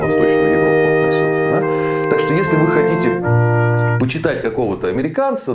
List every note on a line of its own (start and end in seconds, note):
0.00 2.43 D#3
0.00 2.42 A#3
0.00 2.40 G4
0.00 1.61 D#5
1.62 3.22 C5
2.42 3.24 F3
2.42 3.20 A3
2.42 4.04 F4
3.20 4.05 A#2
3.20 4.00 D4
3.20 4.03 A#4